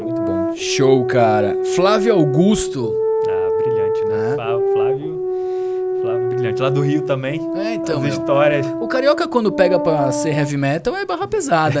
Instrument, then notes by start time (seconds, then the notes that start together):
horn
0.00 E4
0.57 F#4
2.79 A4
4.43 G4
5.01 F#4
7.26 E4
9.44 D4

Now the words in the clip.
Muito bom. Show, cara. Flávio Augusto. Ah, brilhante, né? É. Flávio Flávio Brilhante. Lá do Rio também. É, então. As meu. histórias. O Carioca, quando pega pra ser heavy metal, é barra pesada,